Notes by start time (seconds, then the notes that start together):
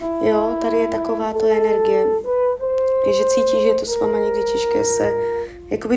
0.00 E4
1.32 A4
2.24 B4
2.59 C5
3.87 A#4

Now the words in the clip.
Jo, tady je taková to energie že cítí, že je to s váma někdy těžké se jakoby